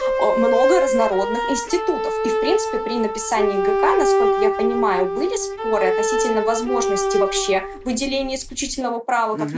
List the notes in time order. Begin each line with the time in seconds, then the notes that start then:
0.00 C5
1.11 A#4
1.69 A4
3.34 G4
5.57 A4
6.65 G4